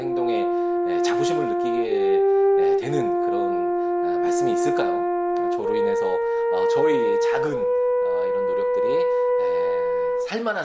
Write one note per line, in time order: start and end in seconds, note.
0.00 1.87 F4
1.87 2.81 G4
2.81 5.61 F4
5.61 7.49 A#4
7.50 10.31 B4